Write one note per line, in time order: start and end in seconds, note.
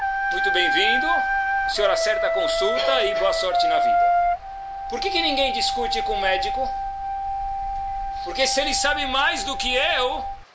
0.00 1.74 G5
1.75 3.49 E5
3.49 4.34 F5
4.34 10.43 G5